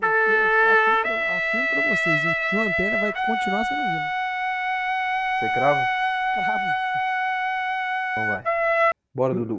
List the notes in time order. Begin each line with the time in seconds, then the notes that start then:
0.02 A4
1.03 E5
3.14 F#5
8.44 E5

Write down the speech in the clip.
eu faço um, afirmo pra vocês, o Lanterna vai continuar sendo Vila. Você crava? Cravo. Então vai. Bora, Dudu.